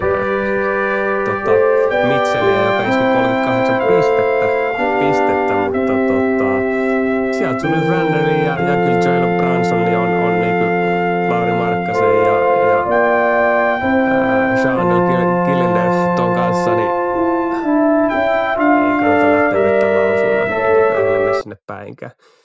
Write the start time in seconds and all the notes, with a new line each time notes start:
0.00 G3 G4 B4 D5
1.44 A3 C5
1.90 B3 D5 G5
2.39 G3 F4
2.83 C4 E4 C5
3.80 A3 F5
4.77 B3 D4 G4
5.71 C4 E5
7.61 E3 A#4 G5
8.55 F3 A4 F5
11.90 A3 F4 C5
12.85 A#3 D5 G5
13.79 C4 E4 C5
14.75 F3 F4 A5
16.65 F4
17.15 E4
17.61 D4 E4 E5
18.09 C#4 G5
18.55 D4 F4 F5
19.02 A4 D5
19.51 G3 A#4 E5
20.48 A3 A4 C#5
20.94 G4